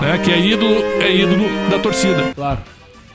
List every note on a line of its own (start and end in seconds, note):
0.00 0.45 G3
0.00 0.93 D#4
0.00 0.46 A#4
0.00 0.49 D#5
0.45 0.91 G#3
0.45 1.39 G#4
0.45 1.17 C5
0.93 1.14 G3
0.93 1.40 F4
1.14 1.37 F3
1.14 1.40 C#5
1.38 1.85 G3
1.38 1.59 D#4
1.38 1.84 A#4
1.38 1.86 D#5
1.59 1.82 D4
1.84 2.33 A3
1.84 2.33 C4
1.84 2.31 C5
1.84 2.33 F5